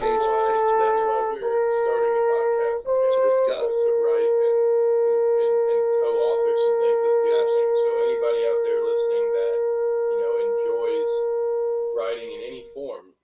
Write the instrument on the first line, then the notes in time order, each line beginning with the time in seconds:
horn
0.00 A4
1.41 A#4
2.85 C5
3.58 A#4